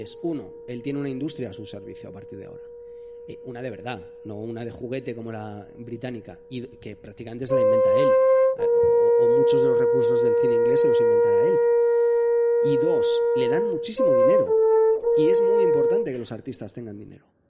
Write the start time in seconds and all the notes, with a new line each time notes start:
0.00 A#4
7.49 C5
8.58 A#4
13.97 C5
14.46 A4
15.02 A#4